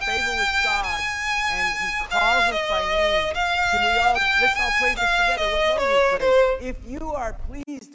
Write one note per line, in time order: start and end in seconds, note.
0.00 0.82 G5
0.83 2.06 G#5
2.10 2.51 F5
2.51 3.33 D#5
3.34 4.14 F5
4.14 4.54 G5
4.54 4.96 G#5
4.96 5.36 F5
5.36 5.78 D#5
5.78 6.19 C#5
6.19 6.60 C5